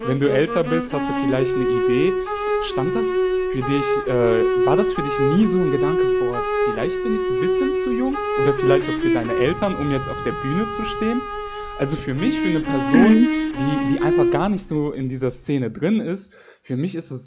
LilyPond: \new Staff \with { instrumentName = "viola" } { \time 4/4 \tempo 4 = 133 ais8 gis8 ais8 b8 cis'4 fis'4~ | fis'4 gis'4 fis'2 | gis'4 fis'2 gis'4 | fis'2 gis'4 fis'4~ |
fis'2 gis'4 fis'8 dis'8 | e'8 fis'8 gis'2.~ | gis'2. dis'4 | cis'4 dis'4 cis'4 f'4 | }